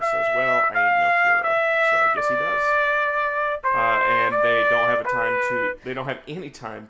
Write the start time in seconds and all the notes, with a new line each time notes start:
0.00 E5
0.74 F5
1.43 E5
2.16 D5
3.63 C5
4.31 D5
5.05 B4